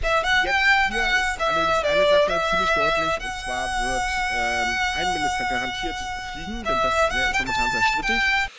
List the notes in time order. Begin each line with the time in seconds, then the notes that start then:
0.03 E5
0.23 F#5
0.46 G5
0.91 F#5
1.39 E5
1.83 D5
2.28 E5
3.19 F#5
6.65 E5
7.10 F#5
7.33 G5
7.46 A5
8.02 G5